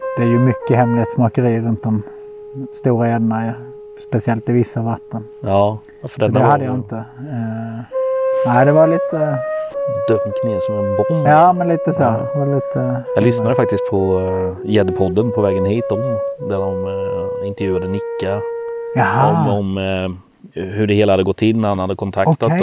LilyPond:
\new Staff \with { instrumentName = "horn" } { \time 4/4 \tempo 4 = 99 c''4 ais'4 gis'2~ | gis'1~ | gis'1~ | gis'4 c''4 cis''4 dis''4 |
cis''4 c''2 cis''4~ | cis''4. b'4. ais'4 | fis'4 b'4 cis''4 b'4~ | b'4 ais'2. | }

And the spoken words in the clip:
Det är ju mycket hemlighetsmakeri runt de stora gäddorna, speciellt i vissa vatten. Ja, för Så det hade jag inte. Eh, nej, det var lite, dök ner som en bomb. Ja, men lite så. Ja. Var lite... Jag lyssnade faktiskt på eh, Gäddpodden på vägen hit om där de uh, intervjuade Nicka om, Jaha, om eh, hur det hela hade gått till när han hade kontaktat okej.